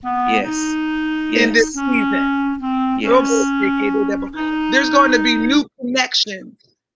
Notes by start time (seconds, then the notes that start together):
0.03 B3
0.42 D#4
1.74 C#4
2.59 C4
3.01 C#4
4.33 D#4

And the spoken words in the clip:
Yes. in this season. Yes. There's going to be new connections.